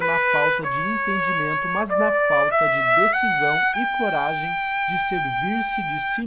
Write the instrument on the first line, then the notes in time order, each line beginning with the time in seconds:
trumpet
0.00 B4
0.63 C#5
1.89 D5
2.51 E5
3.12 F#5
3.73 G5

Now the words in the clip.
na falta de entendimento, mas na falta de decisão e coragem de servir-se de si